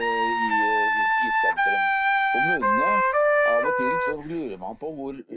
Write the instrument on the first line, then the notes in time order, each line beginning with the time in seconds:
trumpet
0.00 A#5
0.50 A5
1.56 G5
2.61 C5
3.13 D5
3.64 B4